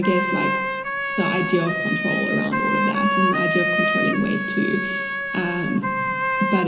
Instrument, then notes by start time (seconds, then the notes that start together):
trumpet
0.02 C5
0.84 C#5
1.66 D#5
2.51 C5
2.93 C#5
3.33 D#5
4.12 C#5
5.82 C5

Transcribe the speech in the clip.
guess, like the idea of control around all of that and the idea of controlling weight too. Um, but